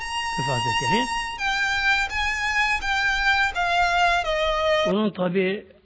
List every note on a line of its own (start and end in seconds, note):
0.00 1.37 A#5
1.37 2.08 G5
2.10 2.80 G#5
2.81 3.52 G5
3.55 4.24 F5
4.24 4.92 D#5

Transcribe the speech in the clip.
Küfe Hazretleri. Onun tabi